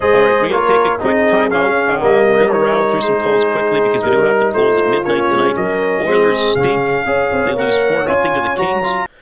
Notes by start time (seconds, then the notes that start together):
0.00 G#3 G#4 C5 D#5
0.49 A#3 F4 A#4 C#5
0.99 C4 D#4 G#4 D#5
1.50 C#4 F5
1.99 G3 A#3 A#4 D#5
2.52 D#4 C#5
3.01 G#3 G#4 C5
4.02 G3 A#4
4.53 A3 F4 C5
5.03 A#3 C#4 C#5
5.29 G#3
5.56 F#3 A#4 D#5
6.02 G#3 C4 G#4
6.54 C#3 C#4 F5
7.04 C#4 G#4 C#5
7.32 C4
7.53 A#3 A#4 F#5
8.06 C#4 F4 G#5
8.55 F#3 F#4 A#5
8.83 F4